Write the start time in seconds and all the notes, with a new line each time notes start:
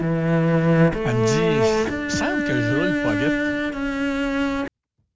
0.00 E3
0.94 A3
1.88 D4
3.73 C#4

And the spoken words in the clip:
Elle me dit, il me semble que je roule pas vite.